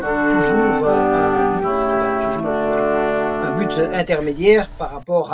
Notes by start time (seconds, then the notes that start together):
0.00 D3 D4 F#4 A4
0.44 C4
0.82 G2 B3 D4 G4
1.62 C#3 A3 E4
2.42 D3 D4 F#4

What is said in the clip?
toujours un but, toujours, oui, un but intermédiaire par rapport